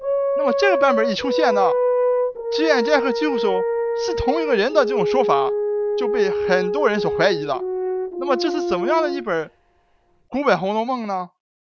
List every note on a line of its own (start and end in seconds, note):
0.00 1.15 C#5
1.18 2.33 B4
2.35 4.66 A#4
4.68 7.53 G#4
7.53 8.10 F#4
8.11 9.27 F4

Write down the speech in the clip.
那么这个版本一出现呢？脂砚斋和机户手是同一个人的这种说法就被很多人所怀疑了。那么这是怎么样的一本古本《红楼梦》呢？